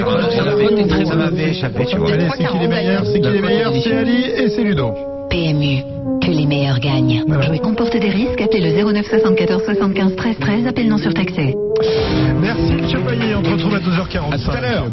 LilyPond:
\new Staff \with { instrumentName = "tuba" } { \time 4/4 \tempo 4 = 139 b8 ais8 gis4 dis8 e8 fis4 | b8 gis8 cis'8 b8 ais4 gis4 | ais4 c'4 gis4 cis'4~ | cis'2 c'4 cis'4 |
dis'4 cis'8 b8 ais4 b8 a8 | gis4 a4. g8 fis4 | cis4 d8 e8 fis8 gis8 a4 | dis4 e4 fis4 e4 | }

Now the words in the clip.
m'avait échappé, tu vois. Allez, c'est qui 3,40 les meilleurs C'est qui est meilleurs C'est. Ali et c'est Ludo. PMU, que les meilleurs gagnent. Voilà. Jouer comporte des risques. Appelez le 09 74 75 13 13. Appel non surtaxé. Merci Monsieur Payet, on te retrouve à 2h45 À tout à l'heure.